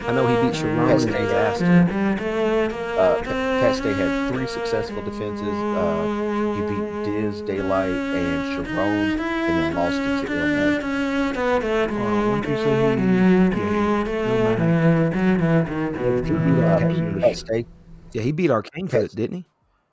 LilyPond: \new Staff \with { instrumentName = "cello" } { \time 4/4 \tempo 4 = 111 ais4 dis4 ais4 f8 g8 | a4 ais4 c'4 cis'4 | ais4 gis2.~ | gis2 cis'2 |
dis'4 e'4 cis'4 d'4 | cis'4 b8 a8 gis4 a4 | fis4 gis4 a4 e4 | fis8 e8 dis8 b,8 e2 | }